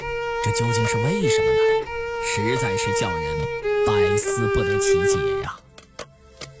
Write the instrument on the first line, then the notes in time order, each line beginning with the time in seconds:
violin
0.00 A#4
1.21 A4
1.85 A#4
3.61 G#4
4.23 G4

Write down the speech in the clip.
这究竟是为什么呢？实在是叫人百思不得其解呀！